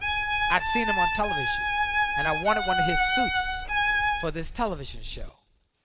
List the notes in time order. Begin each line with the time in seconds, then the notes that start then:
0.00 G#5
0.59 A5
1.22 G#5
2.45 F#5
3.68 G#5